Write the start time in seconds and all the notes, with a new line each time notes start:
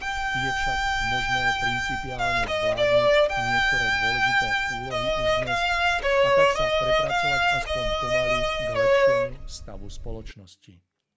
0.00 G5
2.18 F5
2.47 D#5
2.77 D5
3.29 G5
4.90 D#5
5.46 F5
6.02 C#5
6.55 D#5
7.09 F5
7.66 D#5
8.74 C#5